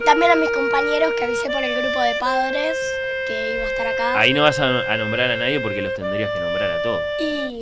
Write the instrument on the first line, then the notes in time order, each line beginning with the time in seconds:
clarinet
0.00 A#4
1.47 D5
2.25 C5
6.00 D5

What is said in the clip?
también a mis compañeros que avisé por el grupo de padres que iba a estar acá. Ahí no vas a, a nombrar a nadie porque los tendrías que nombrar a todos. Y